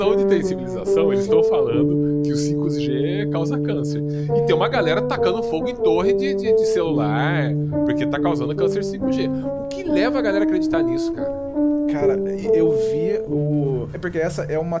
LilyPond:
\new Staff \with { instrumentName = "tuba" } { \time 4/4 \tempo 4 = 140 g4 fis4 g4 a4 | d1~ | d2 ais4 b4 | ais4 b8 a8 g4 a4 |
d2 d'4 d4 | g4 c'4 cis'4 d'4 | dis'4 e'4 cis'4 d'4 | g4 a2 d4 | }